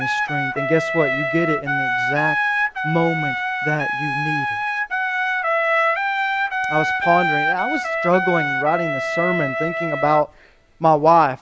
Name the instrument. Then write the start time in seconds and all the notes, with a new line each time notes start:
trumpet
0.00 G#5
0.28 F#5
0.55 E5
1.65 F#5
2.15 G#5
2.74 F#5
3.78 G#5
4.90 F#5
5.43 E5
5.95 G5
6.50 F#5
7.00 G5
7.57 F#5
7.84 E5
8.12 F#5
8.65 E5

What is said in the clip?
this strength. And guess what? You get it in the exact moment that you need it. I was pondering, I was struggling writing the sermon, thinking about my wife,